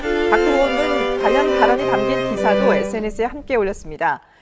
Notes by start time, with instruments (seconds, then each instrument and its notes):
0.00 cello D4, viola F4, violin A4 F5
0.34 cello C4
0.60 cello B3, viola G4, violin D5
1.18 cello C4, violin C5 D#5
1.47 violin B4 D5
1.77 cello C3, violin C5 D#5
2.36 cello G3, violin B4 D5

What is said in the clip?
박 후보는 관련 발언이 담긴 기사도 SNS에 함께 올렸습니다.